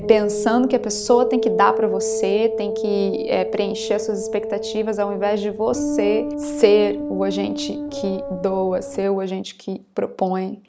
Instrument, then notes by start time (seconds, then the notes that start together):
tuba
0.00 G#3
1.06 A3
5.71 D4
7.88 C#4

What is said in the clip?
pensando que a pessoa tem que dar para você, tem que é, preencher suas expectativas, ao invés de você ser o agente que doa, ser o agente que propõe.